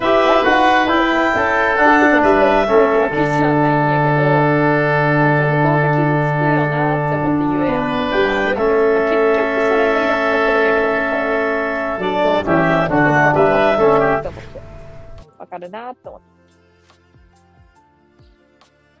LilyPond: <<
  \new Staff \with { instrumentName = "clarinet" } { \time 4/4 \tempo 4 = 135 e''4 fis''4 g''2 | fis''4 e''2 fis''4~ | fis''1~ | fis''1~ |
fis''2~ fis''16 g''4 e''8.~ | e''1~ | e''2. d''4 | e''4 fis''4 e''2 | }
  \new Staff \with { instrumentName = "oboe" } { \time 4/4 b'2. a'4~ | a'4 b'4 a'2~ | a'1~ | a'1~ |
a'4~ a'16 b'2 a'8.~ | a'1~ | a'1 | g'4 fis'4 b'4 a'8 g'8 | }
  \new Staff \with { instrumentName = "trombone" } { \time 4/4 g'4 fis'4 e'2 | d'2 cis'4 d'4~ | d'1~ | d'1~ |
d'2.~ d'16 cis'8.~ | cis'1~ | cis'2. d'4 | cis'4 d'2 cis'4 | }
  \new Staff \with { instrumentName = "tuba" } { \time 4/4 e'4 dis'4 e'4 cis'4 | d'4 g4 a4 d4~ | d1~ | d1~ |
d16 d'4 b4 g4 a8.~ | a1~ | a2. fis4 | e4 d4 g4 a4 | }
>>